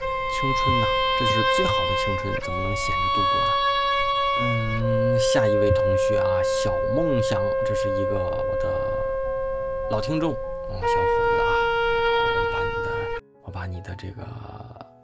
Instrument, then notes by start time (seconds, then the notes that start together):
oboe
0.00 C5
2.41 C#5
4.81 C5
10.82 A#4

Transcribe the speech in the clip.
青春呐，这是最好的青春，怎么能闲着度过呢？嗯，下一位同学啊，小梦想，这是一个我的老听众，嗯，小伙子啊。然后我们把你的，我把你的这个